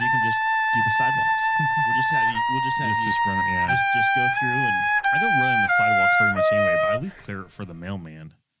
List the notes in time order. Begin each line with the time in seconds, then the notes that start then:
0.00 A5
2.34 A#5
3.68 G5
4.34 G#5
5.03 G5
5.68 F5
6.35 D#5